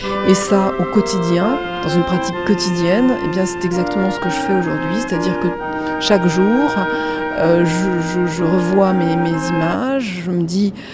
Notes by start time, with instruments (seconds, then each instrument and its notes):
0.00 bassoon G3, clarinet G4, oboe B4, flute D5
0.46 bassoon C4, oboe C5, flute E5
0.93 bassoon A#3
1.37 bassoon A3, clarinet F4, flute F5
1.61 bassoon F3
1.86 bassoon C4, flute G5
2.08 clarinet E4
2.31 bassoon F3, clarinet F4, flute A5
3.71 bassoon D4, oboe A#4, flute F5
4.20 bassoon C#4, clarinet D#4, flute G5
4.63 bassoon C4, oboe C5, flute G#5
5.09 bassoon D4, clarinet F4, oboe A#4
5.57 clarinet D#4, bassoon D#4, flute G5
6.51 bassoon D#3
7.43 bassoon D#4
8.35 bassoon D4, clarinet F4, flute G#5
8.83 bassoon C#4, clarinet D#4, flute G5
9.29 bassoon C4, oboe C5, flute G#5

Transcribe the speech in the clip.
et ça au quotidien, dans une pratique quotidienne, et eh bien c'est exactement ce que je fais aujourd'hui, c'est-à-dire que chaque jour, euh, je, revois mes, images, je me dis,